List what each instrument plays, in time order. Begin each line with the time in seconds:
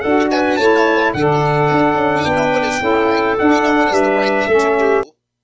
0.00 tuba D4, saxophone F#4, clarinet A4, trumpet F#5
0.31 clarinet B4, trumpet G#5
0.56 tuba A3, saxophone E4, clarinet C#5, trumpet A5
1.13 tuba D3, saxophone D4, clarinet A4, trumpet F#5
1.71 tuba D4
1.94 tuba C#4
2.24 tuba B3, clarinet B4, trumpet G5
2.80 tuba C#4, saxophone E4, clarinet A4
3.38 saxophone D4, tuba D4, trumpet F#5
3.90 tuba G3, clarinet B4, trumpet E5
4.47 tuba A3, saxophone C#4, clarinet A4
4.78 clarinet G4